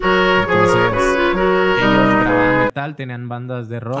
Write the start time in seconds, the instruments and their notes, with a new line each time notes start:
0.00 bassoon F#3, clarinet F#4, oboe A#4, flute C#5
0.45 bassoon F3, clarinet G#4, oboe G#4
0.67 oboe A#4
0.89 bassoon C#3, clarinet F#4, oboe B4
1.15 clarinet F4
1.32 bassoon F#3, clarinet F#4, oboe A#4
1.78 bassoon G3, clarinet D#4, flute D#5
2.23 bassoon G#3, oboe G#4, flute B4